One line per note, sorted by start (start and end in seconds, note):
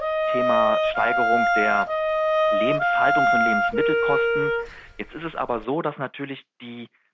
0.00 0.92 D#5
0.94 1.86 F5
1.86 2.79 D#5
2.79 3.71 F5
3.72 4.64 A#4